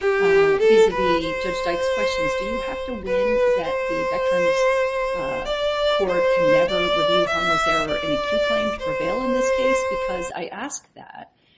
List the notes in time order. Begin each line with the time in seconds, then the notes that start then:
0.01 G4
0.59 A4
0.90 B4
1.20 C5
3.06 B4
3.63 C5
5.45 D5
6.08 C5
6.68 D5
7.26 E5
7.87 D5
8.79 C5